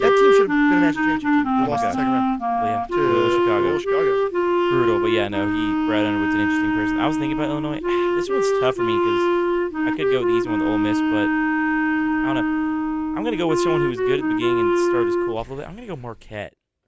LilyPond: \new Staff \with { instrumentName = "clarinet" } { \time 4/4 \tempo 4 = 125 g'4 d'4 dis'8 d'8 c'8 ais8 | c'4 ais4 f'2 | g'4 f'2 dis'4~ | dis'1~ |
dis'16 f'4 g'4 f'4.~ f'16~ | f'16 dis'8 g'8 f'8 dis'2~ dis'16~ | dis'1 | f'4 fis'8 dis'8 f'2 | }